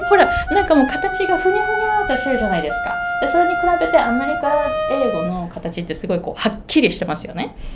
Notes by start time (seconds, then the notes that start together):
0.00 F5
0.45 F#5
0.72 G#5
0.89 F#5
2.68 F5
4.42 D#5